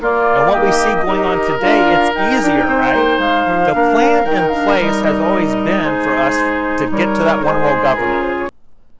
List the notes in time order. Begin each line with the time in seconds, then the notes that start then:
0.00 A#3 F4 D5
0.51 D#3 G4 D#5
1.05 D#4 G4 A#4
1.59 D4 F4 F5
2.12 D#4 G5
2.41 D4
2.66 C4 C5
2.93 A#3
3.18 G#3 F5
3.45 F3
3.70 A#3 D4 A#4
4.24 D#3 D#4 G5
4.48 D4 F5
4.79 G3 D#4 D#5
5.82 G#3 G#4 C5
6.90 G3 A#4 C#5
7.43 G#3 G#4 C5
7.95 C#3 F4 A#4
8.21 C5
8.39 C#5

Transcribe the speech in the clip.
And what we see going on today, it's easier, right? The plan in place has always been for us to get to that one world government.